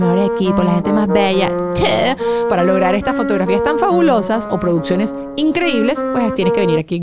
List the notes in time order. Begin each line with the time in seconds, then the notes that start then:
0.00 A#3
0.44 G3
0.82 D3
1.07 D#3
1.30 F3
2.18 A#3
2.56 C4
2.99 C#4
3.45 A#3
3.89 F#3
4.30 G#3
4.72 C#3
5.60 C#4
5.94 C4
6.41 A#3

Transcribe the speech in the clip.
mejores equipos, la gente más bella, para lograr estas fotografías tan fabulosas o producciones increíbles, pues tienes que venir aquí en